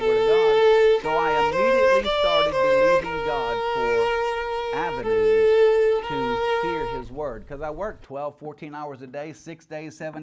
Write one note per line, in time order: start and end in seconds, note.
0.00 1.00 A4
1.03 1.52 A#4
1.52 2.02 C5
2.04 2.51 D5
2.51 3.01 C5
3.03 5.03 A#4
5.03 6.02 A4
6.02 7.02 A#4